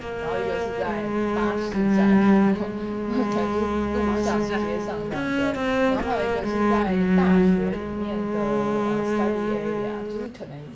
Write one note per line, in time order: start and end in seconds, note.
0.00 0.85 A#3
0.85 1.71 G#3
1.73 2.54 G3
2.54 5.11 G#3
5.14 5.54 C#4
5.54 5.97 C4
6.01 6.42 A#3
6.42 6.85 G#3
6.86 7.71 F#3
7.72 10.26 G#3